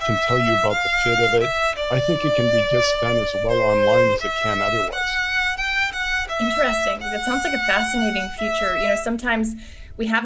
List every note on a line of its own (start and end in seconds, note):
0.00 0.69 E5
0.69 1.39 F5
1.40 1.75 E5
1.75 3.49 D5
3.49 4.18 C5
4.20 4.90 E5
4.92 5.57 F#5
5.57 5.91 G5
5.92 6.27 F#5
6.28 6.98 E5
7.00 8.38 F#5
8.38 9.07 E5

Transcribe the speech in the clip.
can tell you about the fit of it. I think it can be just done as well online as it can otherwise. Interesting. That sounds like a fascinating future. You know, sometimes we have